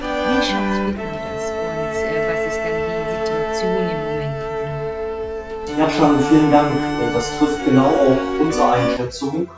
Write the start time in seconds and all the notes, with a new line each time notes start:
0.00 B3 D4 D5 G5
0.45 G3 B4
0.95 A3 C#4 A4 E5
5.66 D3 D4 F#5
7.56 A#3 C#4 F#4
8.49 B3 D5
8.76 C#4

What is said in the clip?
Wie schafft Vietnam das und äh, was ist dann die Situation im Moment in Vietnam? Ja, Chang, vielen Dank. Äh, das trifft genau auch unsere Einschätzung.